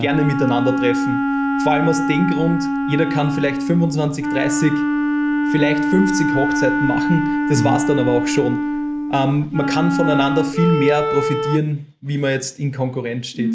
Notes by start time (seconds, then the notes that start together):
0.00 C#4
4.19 D4
9.51 C#4
10.53 A4